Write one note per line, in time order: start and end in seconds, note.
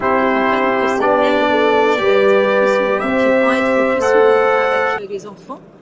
0.00 1.01 C4
0.00 0.99 E4
0.00 1.47 G4
0.00 1.00 C5
0.99 2.01 B3
0.99 1.97 D4
0.99 2.99 D5
1.50 2.00 A4
1.97 3.01 G3
1.97 3.97 G4
1.97 3.01 B4
2.99 3.98 C4
2.99 4.99 C5
2.99 3.99 E5
3.98 4.98 A3
3.98 4.99 A4
3.98 4.99 F#5